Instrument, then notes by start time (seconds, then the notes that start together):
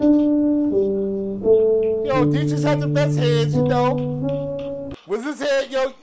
tuba
0.00 D4
0.71 G3
1.43 A3
2.12 D3
3.53 B3
4.21 C#4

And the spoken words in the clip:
Yo, Dietrich had the best hands, you know. Was his hand, yo?